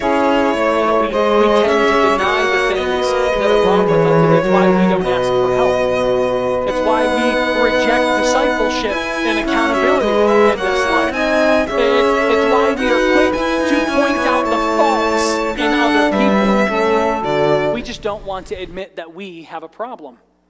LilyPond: <<
  \new Staff \with { instrumentName = "violin" } { \time 4/4 \tempo 4 = 108 cis''2 dis''4 e''4 | fis''4 dis''2 cis''4~ | cis''4 dis''2. | fis''1 |
gis''4 fis''8 e''8 dis''8 e''8 fis''4 | gis''4 e''2 fis''4 | gis''2 a''2 | fis''4 e''2 d''4 | }
  \new Staff \with { instrumentName = "saxophone" } { \time 4/4 gis'4 cis''4 c''4 cis''4~ | cis''4 b'2. | ais'4 b'2.~ | b'1~ |
b'4 cis''4 b'4 cis''4 | dis''4 cis''2 b'4~ | b'4 cis''2. | a'4 b'4 a'2 | }
  \new Staff \with { instrumentName = "horn" } { \time 4/4 e'2 gis'2 | fis'2 gis'2 | fis'1 | dis'1 |
e'4. fis'8 gis'4 fis'8 e'8 | dis'4 gis'4 a'4 fis'4 | e'1 | d'4. cis'16 b16 cis'4 fis'4 | }
  \new Staff \with { instrumentName = "cello" } { \time 4/4 cis'4 a4 gis4 cis'4 | ais4 b8 ais8 gis8 fis8 e4 | fis4 b,2. | b1 |
e'4 cis'4 gis4 ais4 | c'4 cis'2 dis'4 | e'8 dis'8 cis'8 b8 a2 | d'4 g4 a4 d4 | }
>>